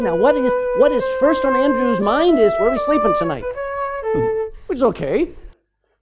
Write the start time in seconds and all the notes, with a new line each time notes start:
0.00 B4
0.99 C5
2.00 D5
2.27 E5
2.75 D5
3.23 C#5
3.40 B4
3.54 C#5
4.02 A4